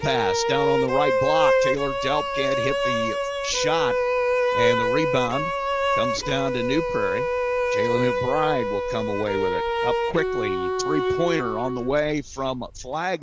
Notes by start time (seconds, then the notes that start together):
0.00 A#4
0.88 C5
1.76 C#5
3.53 B4
5.31 C#5
6.21 B4
9.25 A#4
10.16 F#4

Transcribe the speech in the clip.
pass down on the right block. Taylor Delp can't hit the shot, and the rebound comes down to New Prairie. Jalen McBride will come away with it. Up quickly. Three pointer on the way from Flagg.